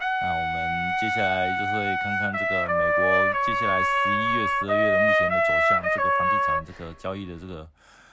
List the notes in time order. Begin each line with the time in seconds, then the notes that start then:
0.00 F#5
2.33 E5
2.67 D5
3.33 C#5
4.68 D#5
5.30 E5
5.82 D#5
5.98 C#5